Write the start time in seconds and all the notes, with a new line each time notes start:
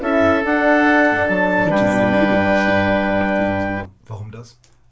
0.00 C#4 E4 A4 E5
0.43 D4 F#5
1.27 F#3 A5
1.69 G3 B4 G5